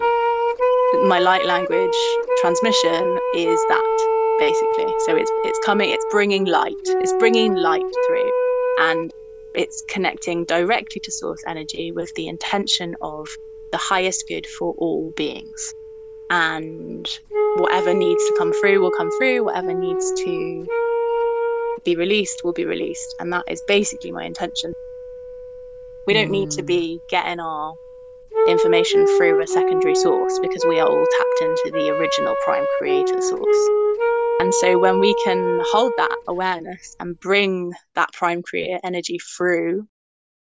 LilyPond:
\new Staff \with { instrumentName = "saxophone" } { \time 4/4 \tempo 4 = 53 ais'8 b'8 cis''8 ais'8 b'4 a'4~ | a'4. g'8 fis'4 b'4 | a'1~ | a'2.~ a'16 gis'8.~ |
gis'4~ gis'16 fis'4 ais'4 b'8.~ | b'1~ | b'4 a'8 g'8 fis'4 b'4 | cis''4 fis'8 gis'8 ais'2 | }